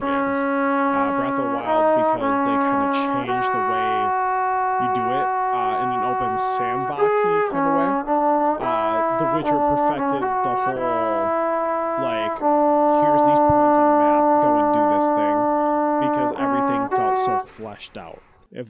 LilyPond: \new Staff \with { instrumentName = "trombone" } { \time 4/4 \tempo 4 = 110 cis'2. dis'4 | cis'2 fis'2~ | fis'1~ | fis'8. gis'4 cis'4 d'4 e'16~ |
e'4~ e'16 d'4 cis'8 fis'4 e'16~ | e'2~ e'8. d'4~ d'16~ | d'1~ | d'2 cis'4 fis'4 | }